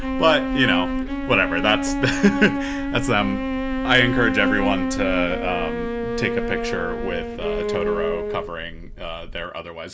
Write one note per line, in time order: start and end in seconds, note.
0.00 1.05 C4
1.07 3.16 C#4
3.16 5.26 C4
5.28 7.38 A#3
7.40 8.45 G#3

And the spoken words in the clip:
But you know whatever. That's that's them I encourage everyone to um, take a picture with uh, Totoro covering uh, their otherwise